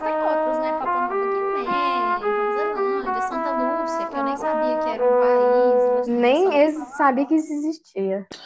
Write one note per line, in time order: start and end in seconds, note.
0.00 0.83 D#4
0.85 1.10 F4
1.10 1.65 G4
1.65 2.20 F4
2.21 2.75 G#4
2.75 3.03 G4
3.06 3.31 F#4
3.31 4.12 E4
4.12 4.39 C#4
4.41 4.96 D#4
4.97 6.07 B3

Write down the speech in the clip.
Tem outros, né? Papua Nova Guiné, Nova Zelândia, Santa Lúcia, que eu nem sabia que era um país. Nem sabiam que isso existia.